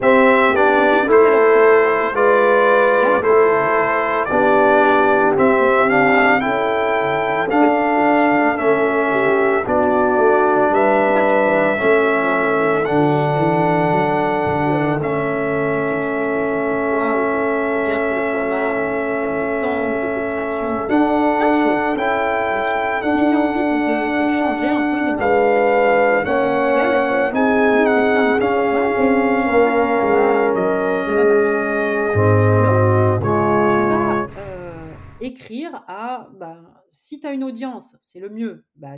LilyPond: <<
  \new Staff \with { instrumentName = "trumpet" } { \time 4/4 \tempo 4 = 56 e''8 d''8 c''4 d''4 c''4 | d''4 e''8 f''8 g''4 f''4 | e''4 d''4 e''2 | fis''2 e''2~ |
e''2.~ e''8 fis''8~ | fis''8 g''4 fis''2 f''8~ | f''8 fis''4 gis''8 fis''8 f''4.~ | f''8 dis''2~ dis''8 cis''4 | }
  \new Staff \with { instrumentName = "horn" } { \time 4/4 g'4 a'4 b'4 a'4 | g'2 a'2~ | a'8 g'8 fis'4 b'4 a'4~ | a'1~ |
a'1~ | a'2.~ a'8 b'8~ | b'8 cis''4 gis'2 ais'8~ | ais'4 gis'4. fis'8 f'4 | }
  \new Staff \with { instrumentName = "trombone" } { \time 4/4 c'8 d'8 e'4 f'4 e'4 | d'4 c'8 d'8 e'4 d'4 | cis'4 d'2 cis'4 | d'2 cis'2~ |
cis'2.~ cis'8 d'8~ | d'8 e'4 d'2~ d'8~ | d'8 cis'4 dis'4 cis'4.~ | cis'2 c'4 gis4 | }
  \new Staff \with { instrumentName = "tuba" } { \time 4/4 c'8 b8 a4 gis4 a4 | b4 c'4 cis'4 d'4 | a4 b8 a8 g4 a4 | d8 e8 fis8 d8 a2~ |
a2.~ a8 d'8~ | d'8 cis'4 d'2 gis8~ | gis8 ais4 c'4 cis'8 c'8 ais8 | gis8 fis8 gis4 gis,4 cis4 | }
>>